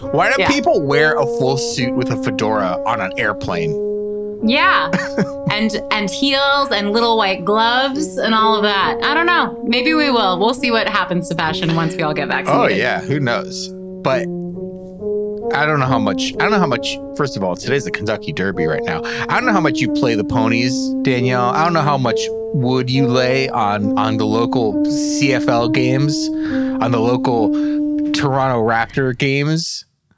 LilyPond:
\new Staff \with { instrumentName = "tuba" } { \time 4/4 \tempo 4 = 68 cis'4 ais4 c'4 cis'4 | gis4 cis'2.~ | cis'4 fis8 gis8 ais4 b4 | cis'4 fis2. |
f8 fis8 gis8 ais8 c'8 gis8 cis'4 | gis4 ais4 dis'8 d'8 c'4 | g4 a4 ais4 c'4 | d'4 dis'4 c'4 d'4 | }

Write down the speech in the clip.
Why do Yeah. people wear a full suit with a fedora on an airplane? Yeah. and and heels and little white gloves and all of that. I don't know. Maybe we will. We'll see what happens to fashion once we all get vaccinated. Oh yeah, who knows? But I don't know how much. I don't know how much. First of all, today's the Kentucky Derby right now. I don't know how much you play the ponies, Danielle. I don't know how much would you lay on on the local CFL games, on the local Toronto Raptor games.